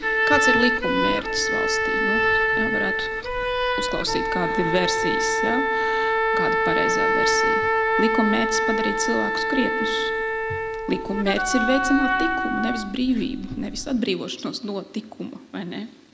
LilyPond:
\new Staff \with { instrumentName = "oboe" } { \time 4/4 \tempo 4 = 148 a'2 b'4 a'4~ | a'1 | b'2 a'2~ | a'1~ |
a'1~ | a'1~ | a'2.~ a'8. g'16 | fis'1 | }